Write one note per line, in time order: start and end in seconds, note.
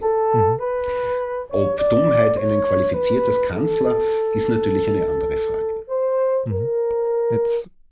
0.01 0.59 A4
0.59 1.47 B4
1.50 1.78 C#5
1.78 2.36 D5
2.36 2.93 C#5
2.93 3.51 B4
3.52 5.87 A4
5.87 6.46 C5
6.50 7.64 A#4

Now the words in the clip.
Mhm. Ob Dummheit einen qualifiziert als Kanzler, ist natürlich eine andere Frage. Mhm. Jetzt